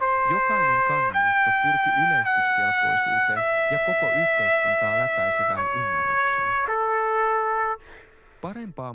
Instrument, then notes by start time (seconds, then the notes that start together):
trumpet
0.00 C5
1.13 G5
2.24 F#5
3.36 E5
5.56 C#5
6.68 A4